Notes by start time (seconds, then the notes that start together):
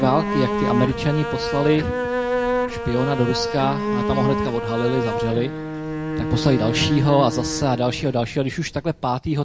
0.00 G#3
0.89 A#3
1.80 B3
2.69 A#3
3.60 G#3
4.48 A#3
5.35 D#3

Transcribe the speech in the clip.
války, jak ty američani poslali špiona do Ruska, ale tam ho hnedka odhalili, zavřeli, tak poslali dalšího a zase a dalšího, dalšího. Když už takhle pátýho